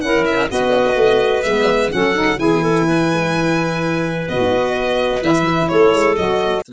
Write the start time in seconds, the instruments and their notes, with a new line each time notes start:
0.00 tuba C#4, saxophone E4, clarinet A#4, violin F#5
0.25 violin E5
0.48 tuba B3, saxophone F#4, clarinet B4, violin D#5
0.95 tuba A3
1.42 tuba G#3, saxophone B3, violin E5
1.91 tuba F#3, saxophone C#4, clarinet A4, violin F#5
2.14 saxophone D#4
2.36 tuba E3, saxophone E4, clarinet G#4, violin G#5
2.61 clarinet A4
2.86 clarinet B4
4.28 tuba B3, saxophone F#4, violin D#5
5.21 tuba E3, saxophone E4, violin E5
5.68 tuba A3, clarinet A4, violin C#5
5.93 tuba G#3
6.15 tuba F#3, saxophone F#4, violin D#5